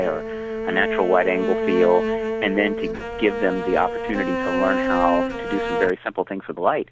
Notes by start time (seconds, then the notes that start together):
0.00 A3
2.99 A#3
4.14 C4
5.30 A#3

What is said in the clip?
or a natural wide angle feel, and then to give them the opportunity to learn how to do some very simple things with light